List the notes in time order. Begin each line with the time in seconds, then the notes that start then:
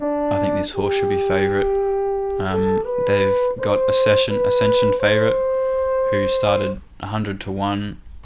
0.00 D4
0.73 G4
2.50 A4
2.84 B4
3.57 C5
4.28 B4
4.99 C5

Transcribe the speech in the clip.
I think this horse should be favourite. Um, they've got a session Ascension favourite who started 100 to 1